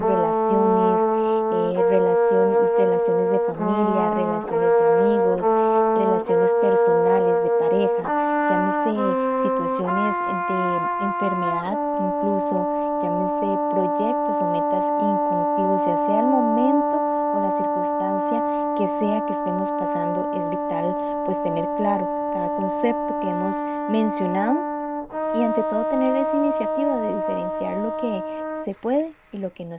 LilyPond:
\new Staff \with { instrumentName = "trombone" } { \time 4/4 \tempo 4 = 67 a2 ais2 | gis4 ais4 a4 ais4~ | ais4 d'4 c'4 f'4~ | f'4 d'2.~ |
d'1~ | d'1~ | d'1 | dis'1 | }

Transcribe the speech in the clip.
relaciones, eh, relaciones de familia, relaciones de amigos, relaciones personales, de pareja, llámese situaciones de enfermedad incluso, llámese proyectos o metas inconclusas, sea el momento o la circunstancia que sea que estemos pasando, es vital pues tener claro cada concepto que hemos mencionado y ante todo tener esa iniciativa de diferenciar lo que se puede y lo que no